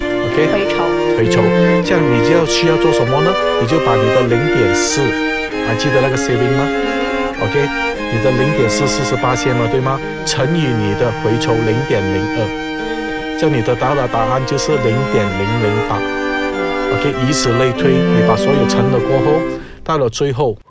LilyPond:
<<
  \new Staff \with { instrumentName = "violin" } { \time 4/4 \tempo 4 = 98 d''2 c''4 ais'4 | d''2 dis''4 f''4 | g''4 gis''4 f''2 | g''4 gis''4 f''2 |
g''1~ | g''1 | f''2 g''4 f''4 | e''4 d''2 c''4 | }
  \new Staff \with { instrumentName = "violin" } { \time 4/4 f'4 ais'4 a'4 f'4 | ais'4 d''4 c''4 ais'4~ | ais'4 gis'2. | ais'4 c''2 ais'4~ |
ais'1~ | ais'2. c''4~ | c''4 ais'8 gis'8 g'2~ | g'4 a'4 g'2 | }
  \new Staff \with { instrumentName = "viola" } { \time 4/4 d'8 dis'8 f'4. dis'8 d'4 | f'4 g'8 gis'8 g'4 f'4 | dis'2 cis'2~ | cis'4 dis'2 d'4 |
dis'1~ | dis'1~ | dis'4 d'2. | c'4. b16 a16 b4 e'4 | }
  \new Staff \with { instrumentName = "cello" } { \time 4/4 ais,8 c8 d8 dis8 f4 ais,4 | ais4 b4 c'4 d'4 | dis'4 c'4 cis'4 c'4 | ais4 gis2 ais4 |
dis1~ | dis4 dis'4. d'8 c'8 ais8 | gis4 ais4 b2 | c'4 f4 g4 c4 | }
>>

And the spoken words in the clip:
，OK，回抽，回抽，嗯，这样你就要需要做什么呢？你就把你的零点四，还记得那个 saving 吗？嗯哼，OK，你的零点四四十八千嘛，对吗？乘以你的回抽零点零二，嗯哼，这样你得到的答案就是零点零零八。嗯，OK，以此类推，你把所有乘了过后，到了最后